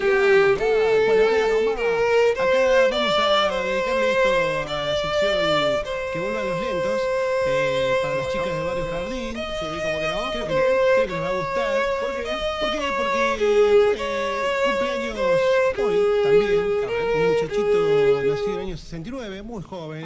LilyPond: \new Staff \with { instrumentName = "violin" } { \time 4/4 \tempo 4 = 103 g'4 a'2 ais'4 | c''4 d''4 c''2 | d''2 c''2~ | c''1 |
dis''2 c''4 cis''4~ | cis''4 dis''4 cis''4 gis'4 | cis''2 c''4 gis'4~ | gis'4 ais'4 gis'2 | }